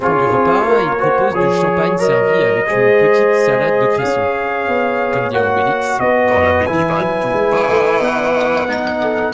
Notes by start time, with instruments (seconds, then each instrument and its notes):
0.00 tuba C#4, trombone F4, horn G#4, trumpet C#5
0.31 tuba C4
0.67 tuba A#3, horn A#4
0.98 trombone F#4, horn C5
1.33 tuba F3, trombone G#4, horn C#5
1.99 tuba F#3, trombone A#4, trumpet D#5
2.66 tuba G#3, trombone G#4, horn C5
3.98 horn C#5, trumpet F5
4.04 tuba C#4
4.68 tuba B3
5.32 tuba A#3, trombone F#4, trumpet F#5
5.99 tuba B3, horn B4, trumpet D#5
6.66 tuba E3, trombone E4, trumpet G#5
6.97 tuba F#3
7.33 tuba G#3
7.69 tuba A3
8.00 tuba B3, trumpet F#5
8.67 trombone D#4
9.01 horn A4